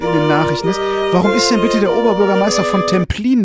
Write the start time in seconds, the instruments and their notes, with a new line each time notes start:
0.00 tuba A#3, clarinet F4, saxophone A#4, violin D5
0.61 tuba G3, clarinet G4, violin D#5
1.20 tuba A3, clarinet F4, saxophone C5, violin F5
1.53 violin D#5
1.84 tuba A#3, saxophone A#4, violin D5
2.17 clarinet A#4
2.43 tuba B3, clarinet G#4, saxophone D5